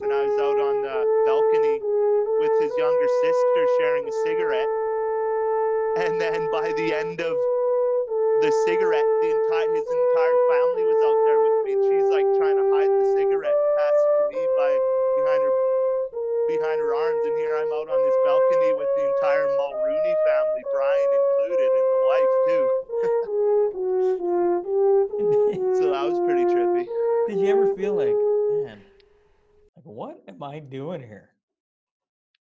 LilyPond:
\new Staff \with { instrumentName = "horn" } { \time 4/4 \tempo 4 = 67 gis'4 a'4 gis'8 a'8 b'4~ | b'8 a'2.~ a'8 | b'4 a'2 b'4 | a'4 g'2 d''4 |
c''2 ais'2 | c''4 cis''4 dis''4 cis''4 | c''4. ais'8 gis'8 fis'8 f'8 g'8 | gis'8 fis'8 f'4 ais'8 g'8 gis'4 | }